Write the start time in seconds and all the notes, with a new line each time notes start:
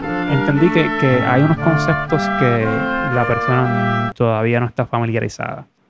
0.00 D4 A4 F5
0.06 F3
0.26 G3 A#4
0.55 A3 A4 E5
1.04 A2 C#4
1.30 G4
1.56 D3 A3 F4 D5
2.07 G3 A#3 G4 E5
2.59 A3 C4 F4 C5
3.12 A#3 D5
3.60 G3 G4 E5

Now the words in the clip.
entendí que, que, hay unos conceptos que la persona todavía no está familiarizada.